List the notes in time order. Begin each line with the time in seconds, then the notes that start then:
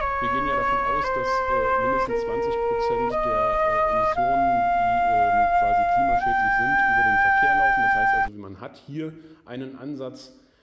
0.00 C#5
1.03 C5
2.08 A#4
3.10 D#5
4.15 F5
6.19 G5